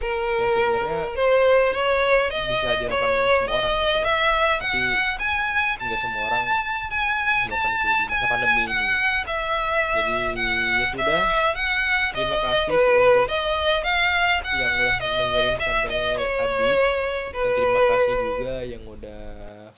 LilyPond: \new Staff \with { instrumentName = "violin" } { \time 4/4 \tempo 4 = 104 ais'2 c''4 cis''4 | dis''4 cis''4 dis''4 e''4 | fis''4 gis''4 a''2 | gis''4 a''4 gis''4 fis''4 |
e''2 fis''4 e''4 | fis''4 dis''4 b'4 dis''4 | f''4 fis''4 dis''4 e''8 dis''8 | cis''2 b'2 | }